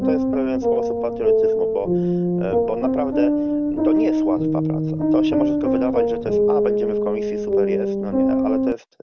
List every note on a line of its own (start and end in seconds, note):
0.00 0.61 C4
0.61 1.21 A#3
1.21 1.84 A3
1.85 2.47 F3
2.51 2.80 A#3
2.80 3.12 C4
3.12 3.74 D4
3.77 4.36 D#4
4.36 4.99 D#3
4.99 5.30 D#4
5.31 5.62 D4
5.63 5.93 C4
5.93 6.24 A#3
6.26 7.48 G#3
7.48 8.10 G3
8.12 8.72 C4